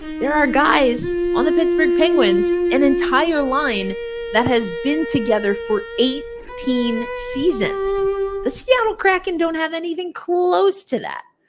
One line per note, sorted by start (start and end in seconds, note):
0.00 1.02 D#4
1.02 3.34 F4
3.34 6.44 A#4
6.47 7.49 B4
7.49 8.53 G4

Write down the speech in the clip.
There are guys on the Pittsburgh Penguins, an entire line that has been together for 18 seasons. The Seattle Kraken don't have anything close to that.